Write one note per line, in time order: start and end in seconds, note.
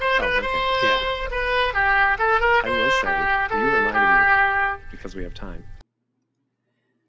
0.00 0.21 C5
0.21 0.41 B4
0.41 1.29 C5
1.31 1.73 B4
1.73 2.17 G4
2.18 2.40 A4
2.40 2.62 A#4
2.65 3.05 C5
3.05 3.49 G4
3.49 3.93 A4
3.93 4.80 G4